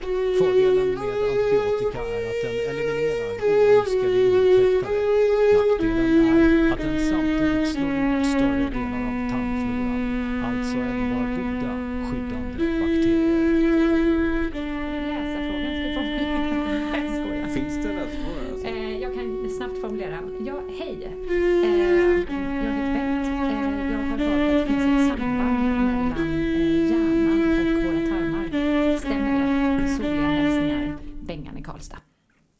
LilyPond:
\new Staff \with { instrumentName = "viola" } { \time 4/4 \tempo 4 = 62 fis'4 gis'4 ais'4. gis'8 | fis'4 gis'4 e'4 dis'4 | cis'4 b2.~ | b4 e'2 d'4~ |
d'2. fis'4~ | fis'2 f'4 cis'4~ | cis'4 d'8 cis'8 b4 e'4~ | e'4. d'8 cis'4 d'4 | }